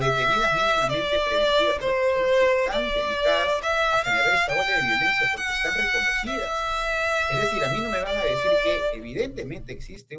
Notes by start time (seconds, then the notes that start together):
0.00 E5
0.88 D5
1.80 C5
2.72 D5
3.62 E5
4.04 F5
4.48 G5
5.36 F#5
6.26 E5
8.06 D5